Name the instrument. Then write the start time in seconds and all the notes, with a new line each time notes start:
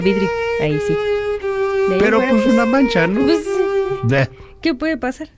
violin
0.00 A#4
0.70 G#4
1.41 G4
2.10 C5
2.76 A#4
3.13 G#4
3.44 G4